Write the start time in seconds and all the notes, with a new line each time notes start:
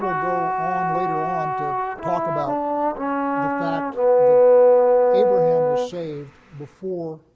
0.00 F#4
1.98 E4
2.46 D4
2.96 C#4
3.93 B3